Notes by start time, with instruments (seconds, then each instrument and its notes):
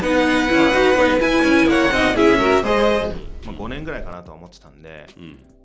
0.00 cello B3, viola D#4, violin B4 F#5
0.48 cello C#4, viola E4
0.72 cello D#4, viola F#4
0.95 cello B3, viola D#4
1.19 viola E4, cello E4, violin G#5
1.43 cello C#4
1.66 cello A#3, violin C#5 F#5
1.91 cello C4, viola D#4, violin D#5
2.15 cello C#4, viola E4, violin G#4 E5
2.38 viola F#4, violin A#4
2.62 cello G#3, viola G#4, violin C5 D#5